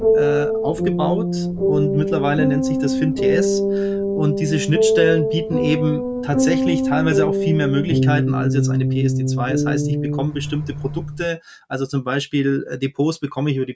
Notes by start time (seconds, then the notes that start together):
0.00 A3
0.78 F3
1.59 G3
2.36 C4
3.17 G3
4.73 A3
5.51 B3
6.33 C4
7.09 G3
7.90 C3
9.47 D3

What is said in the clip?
äh, aufgebaut und mittlerweile nennt sich das FinTS. Und diese Schnittstellen bieten eben tatsächlich teilweise auch viel mehr Möglichkeiten als jetzt eine PSD2. Das heißt, ich bekomme bestimmte Produkte, also zum Beispiel äh, Depots bekomme ich über die